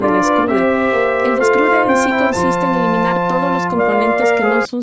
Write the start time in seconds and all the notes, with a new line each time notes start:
0.00 D4 F4 A4 D5
0.22 B4
0.46 C4 G4 C5 E5
0.92 A#3
1.39 A3 F4 F5
1.86 C4 G5
2.10 E4
2.32 F3 F4 A5
3.73 A#3 D5 F5
4.20 A#4
4.42 G#4 C5